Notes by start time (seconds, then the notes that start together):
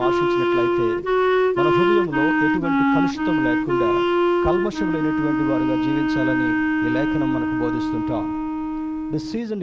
0.00 F4
1.03 F#4
1.54 F4
2.09 D#4
2.60 C#4
3.14 D#4
3.66 F4
4.71 D#4